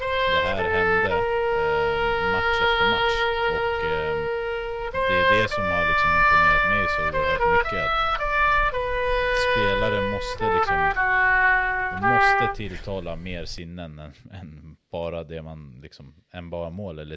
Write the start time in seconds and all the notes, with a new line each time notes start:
0.00 C5
0.57 A4
1.09 A#4
4.93 C5
5.50 D5
7.12 C5
7.39 A#4
7.64 E5
8.18 D5
8.72 B4
10.39 A4
10.66 G4
10.95 F#4
12.01 G4